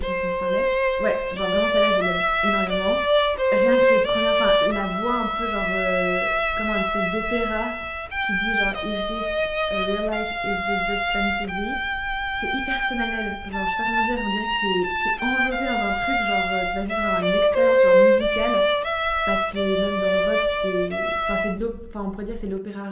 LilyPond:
\new Staff \with { instrumentName = "violin" } { \time 4/4 \tempo 4 = 89 c''2 d''4 e''4 | d''4 c''4 d''4 e''4~ | e''1 | g''4 dis''2 f''4~ |
f''4 g''2. | a''4 ais''4 a''8 g''8 f''4~ | f''4 e''8 d''8 c''4 d''4 | e''4 d''2 e''4 | }